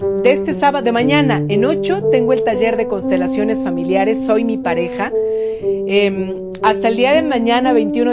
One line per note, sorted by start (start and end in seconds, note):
0.00 0.48 G3
0.48 0.98 F#3
0.99 1.49 D3
1.50 2.00 G3
2.01 2.51 A3
2.51 3.01 B3
3.01 4.64 C4
4.64 5.10 B3
5.10 5.60 A3
5.61 6.11 G3
6.13 6.60 F#3
6.60 7.10 G3
7.12 7.62 C4
7.62 8.12 D4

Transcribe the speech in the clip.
De este sábado de mañana en 8 tengo el taller de constelaciones familiares, soy mi pareja. Em, hasta el día de mañana, 21